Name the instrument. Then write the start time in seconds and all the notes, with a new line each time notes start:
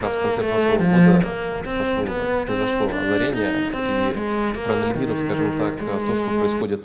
cello
0.00 A#3
0.41 A3
0.79 F3
1.23 A#3
1.64 C4
2.07 B3
2.47 C4
2.91 D4
3.33 D#4
3.72 C4
4.15 G#3
4.54 A#3
4.94 D#3
5.79 G#3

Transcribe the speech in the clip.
раз в конце прошлого года там, сошло, снизошло озарение, и проанализировав, скажем так, то, что происходит